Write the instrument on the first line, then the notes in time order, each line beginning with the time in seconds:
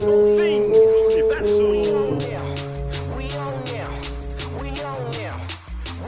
tuba
0.00 G#3
0.69 A3
1.38 G#3
2.09 C#3